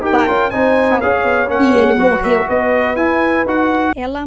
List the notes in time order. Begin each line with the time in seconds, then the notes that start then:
0.00 D#4 G4 A#4 G5
0.26 C#4 F4
0.50 C4 D#4 C5 G#5
1.00 C#4 G#4 C#5 F5
1.23 B3
1.46 A#3 C#4 F#5
1.73 G#3
1.96 F#3 F#4 B4
2.22 A#4 E5
2.47 B3 B4 D#5
2.95 E4 G#5
3.45 D#4 F#4 F#5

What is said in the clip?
pai, falou, e ele morreu. Ela